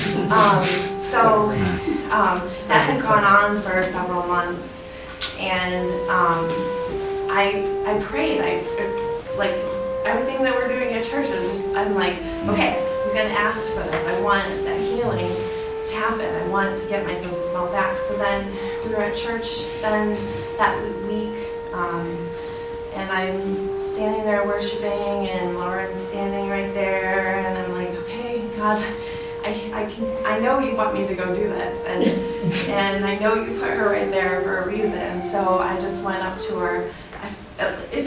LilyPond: \new Staff \with { instrumentName = "horn" } { \time 4/4 \tempo 4 = 52 g'2 c''2~ | c''4 b'4 g'4 a'8 ais'8 | c''4. ais'8 g'8 e'8 c''8 ais'16 a'16 | ais'8 g'8 a'2 c''4 |
ais'1 | g'4 ais'2.~ | ais'2 c''4 ais'4~ | ais'8 gis'8 g'4 f'4. a'8 | }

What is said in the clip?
Um, so um, that had gone on for several months, and um, I I prayed. I like everything that we're doing at church is just I'm like, okay, I'm gonna ask for this. I want that healing to happen. I want to get my sense of smell back. So then we were at church then that week, um, and I'm standing there worshiping and Lauren's standing right there and I'm like, okay, God, I, I can I know you want me to go do this and and I know you put her right there for a reason. So I just went up to her. I, it